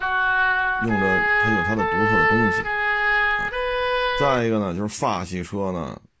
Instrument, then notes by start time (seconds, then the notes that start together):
oboe
0.00 F#4
0.89 G#4
1.77 A4
2.64 G#4
3.51 B4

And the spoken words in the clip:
用着它有它的独特的东西，啊，再一个呢，就是法系车呢，